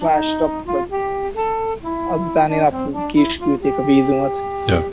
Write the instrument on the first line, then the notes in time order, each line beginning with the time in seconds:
saxophone
0.00 D#4
0.64 F4
0.89 G4
1.34 A4
1.80 E4
2.46 D4
2.70 C4
2.92 D4
3.13 E4
3.36 F4
3.59 G4